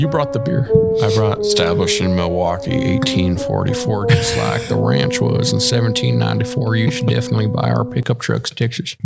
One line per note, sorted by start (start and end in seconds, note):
0.01 0.67 C#4
0.67 1.33 A3
1.34 2.00 G#3
2.00 2.67 C#4
2.68 3.34 C4
3.36 3.67 C#4
3.67 4.00 B3
4.00 4.67 A#3
4.67 8.01 B3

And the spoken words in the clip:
you brought the beer. I brought established in Milwaukee, 1844, just like the ranch was in 1794. You should definitely buy our pickup trucks, Texas.